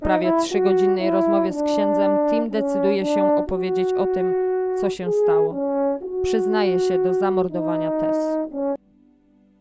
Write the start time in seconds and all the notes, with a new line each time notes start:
0.02 D#4
0.22 E4
0.50 F#4
0.99 E4
1.49 D4
2.50 C#4
2.99 D4
3.47 F#4
5.02 G#4
5.50 C#4
6.01 F#4
7.49 D#4
8.51 C#4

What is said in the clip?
prawie trzygodzinnej rozmowie z księdzem, Tim decyduje się opowiedzieć o tym, co się stało. Przyznaje się do zamordowania Tess.